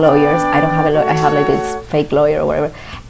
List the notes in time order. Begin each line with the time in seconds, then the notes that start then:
0.00 B3 D4 D5 G5
0.89 A3 F#4 C#5 F#5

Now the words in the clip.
lawyers. I don't have a lawyer. I have like this fake lawyer or whatever.